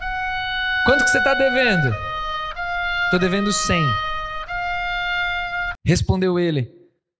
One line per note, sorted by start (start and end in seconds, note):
0.00 1.90 F#5
1.90 2.54 D#5
2.55 3.19 F5
3.19 4.46 D#5
4.47 5.74 F5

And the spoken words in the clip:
Quanto que você está devendo? Estou devendo 100. Respondeu ele: